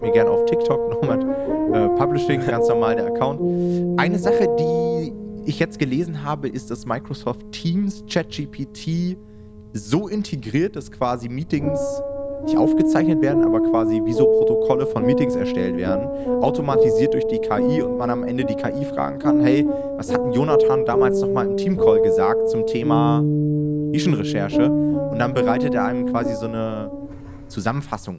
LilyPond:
\new Staff \with { instrumentName = "tuba" } { \time 4/4 \tempo 4 = 71 ais4~ ais16 c'16 cis'16 dis'16 f'4 ais4 | f4 ais4 gis2~ | gis1~ | gis4.~ gis16 cis'4 dis'4 e'16~ |
e'8. a4 b4 cis'8 b8 a16~ | a8. b4 cis'4 d'8 cis'8 b16~ | b16 a8 g4 a4~ a16 d4~ | d4 d'8 cis'8 b4 cis'4 | }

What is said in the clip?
mir gerne auf TikTok, Nomad äh, Publishing, ganz normal der Account. Eine Sache, die ich jetzt gelesen habe, ist, dass Microsoft Teams ChatGPT so integriert, dass quasi Meetings nicht aufgezeichnet werden, aber quasi wie so Protokolle von Meetings erstellt werden, automatisiert durch die KI und man am Ende die KI fragen kann, hey, was hat denn Jonathan damals nochmal im Teamcall gesagt zum Thema Nischenrecherche? Und dann bereitet er einem quasi so eine Zusammenfassung